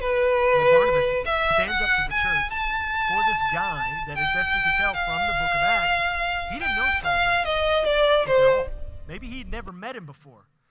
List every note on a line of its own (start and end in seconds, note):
0.00 1.24 B4
1.25 1.66 E5
1.67 2.08 F#5
2.10 2.50 G#5
2.50 4.15 A5
4.15 4.93 G5
4.93 6.59 F5
6.60 7.01 G5
7.04 7.44 F5
7.44 7.84 D#5
7.84 8.26 D5
8.26 8.67 C5